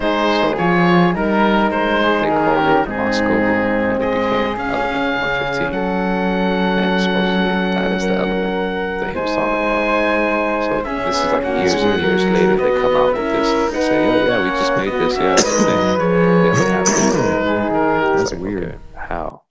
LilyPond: <<
  \new Staff \with { instrumentName = "oboe" } { \time 4/4 \tempo 4 = 105 c''4 cis''4 ais'4 c''4 | ais'4 gis'2 dis''4 | f''2 fis''2~ | fis''1 |
gis''2. e''4 | fis''2 dis''4 e''4 | fis''2 dis''8 e''8 dis''4 | cis''2 b'4 ais'4 | }
  \new Staff \with { instrumentName = "flute" } { \time 4/4 gis'2 ais'4. gis'8~ | gis'8 g'8 dis'2 gis'4~ | gis'2 a'2~ | a'2 ais'2 |
c''2. gis'4 | fis'8 gis'8 ais'4 b'4 ais'4 | b'4 cis''4 fis'4 b'4~ | b'4 ais'4. gis'4 g'8 | }
  \new Staff \with { instrumentName = "horn" } { \time 4/4 dis'4 f'4 dis'2~ | dis'8 cis'8 c'2. | cis'1~ | cis'1 |
dis'2. cis'4~ | cis'4 fis'2 e'4 | dis'4 cis'4 b8 cis'8 dis'4 | gis'4 fis'8 e'8 dis'2 | }
  \new Staff \with { instrumentName = "cello" } { \time 4/4 gis4 f4 g4 gis4 | dis4 gis,2 gis4 | cis'4 cis4 fis2~ | fis1 |
gis2. cis'8 b8 | ais8 gis8 fis4 b4 cis'4 | dis'4 ais4 b8 ais8 gis8 fis8 | f4 fis8 g8 gis8 gis,8 dis4 | }
>>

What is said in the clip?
So they called it Moscovium and it became element 115. And supposedly that is the element that he was talking about. So this is like years and years later they come out with this and they say, "Oh yeah, we just made this. Yeah, it's a thing. Yeah, we have it." That's like, weird. okay, how?